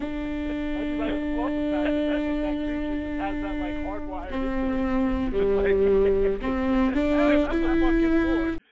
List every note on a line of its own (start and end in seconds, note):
0.00 4.27 D4
4.30 5.32 C4
5.32 6.39 G3
6.41 6.94 C4
6.94 7.48 D4
7.51 8.58 E4